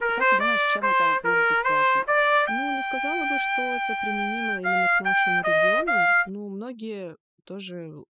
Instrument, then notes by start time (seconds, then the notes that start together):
trumpet
0.01 A#4
0.20 C5
0.39 D5
0.81 C5
1.23 A#4
1.63 C5
2.07 D5
2.46 G5
4.63 F5
5.04 G5
5.43 D#5
5.86 F5